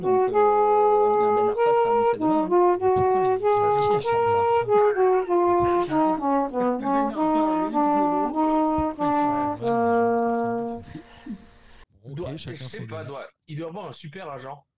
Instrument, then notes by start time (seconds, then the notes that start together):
saxophone
0.00 F#4
0.30 G#4
1.54 A#4
2.16 D#4
2.47 F4
2.77 F#4
3.39 G#4
4.03 A#4
4.65 G#4
4.92 F#4
5.24 F4
5.87 D#4
6.17 C#4
6.50 B3
6.80 C#4
7.13 D#4
7.70 D4
8.31 D#4
8.94 D4
9.58 A#3